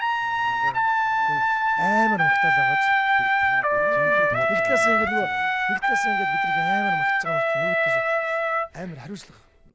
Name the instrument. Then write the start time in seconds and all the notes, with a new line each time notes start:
trumpet
0.00 A#5
0.74 A5
2.18 G5
3.63 D5
4.34 E5
5.06 F#5
5.82 G5
7.25 E5